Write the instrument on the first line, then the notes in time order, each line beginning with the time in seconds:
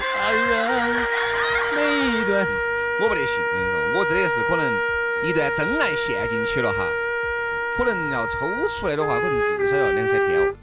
trumpet
0.00 C5
0.66 A#4
8.99 G#4
9.58 G4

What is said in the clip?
的人。每一段，我不得行，我跟你说，我真的是可能一段真爱陷进去了哈，可能要抽出来的话，可能至少要两三天哦。